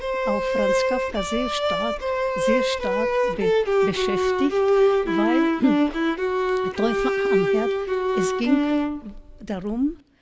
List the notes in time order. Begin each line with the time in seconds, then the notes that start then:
0.00 C5
1.14 D5
2.00 C5
2.80 B4
3.40 A4
3.66 G4
3.95 F#4
4.50 G4
5.06 E4
5.62 D4
5.93 E4
6.17 F#4
6.75 G4
7.87 F#4
8.44 D4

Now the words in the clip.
auch Franz Kafka sehr stark, sehr stark be, beschäftigt, weil Teufel am Herd, es ging darum,